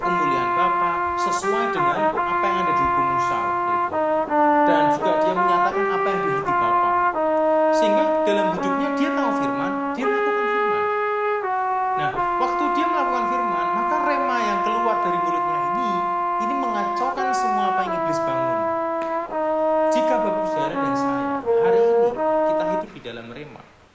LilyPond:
\new Staff \with { instrumentName = "trombone" } { \time 4/4 \tempo 4 = 84 f'2 g'8 f'16 dis'16 f'4~ | f'4. dis'8 d'4 dis'8 f'8 | g'4 f'4 dis'2 | cis'2 gis'2 |
fis'4 f'2.~ | f'1 | fis'4 e'2 dis'4~ | dis'4 cis'4 ais4 dis'4 | }